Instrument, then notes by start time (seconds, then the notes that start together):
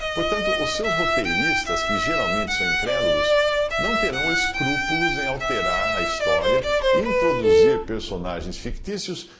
violin
0.00 D#5
0.84 E5
1.24 G5
1.66 E5
2.47 F#5
2.86 D5
3.70 E5
4.12 F#5
4.53 G5
5.40 E5
6.20 D5
6.41 C5
6.63 D5
6.81 C5
7.04 B4
7.42 A4